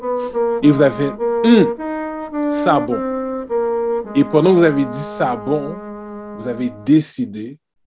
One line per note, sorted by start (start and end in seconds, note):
0.00 0.29 B3
0.33 0.60 A#3
0.60 1.17 G#3
1.17 1.75 A#3
1.77 2.31 D#4
2.31 2.89 D4
2.89 3.47 C4
3.48 4.03 A#3
4.03 6.92 G#3